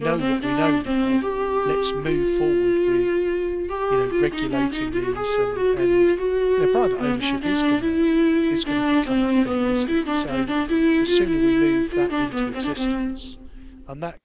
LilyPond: \new Staff \with { instrumentName = "viola" } { \time 4/4 \tempo 4 = 146 ais8 c'8 d'4 c'4 g'4~ | g'4 f'2.~ | f'4 g'4 f'8 dis'8 cis'8 dis'8 | f'16 fis'16 gis'4 fis'8 f'4 fis'4~ |
fis'4 b8 cis'8 d'4 e'4~ | e'4 d'4 c'4 b4 | e'8 d'8 c'8 d'8 e'4 f'8 e'8~ | e'4 f'8 d'8 b8 c'16 d'16 c'4 | }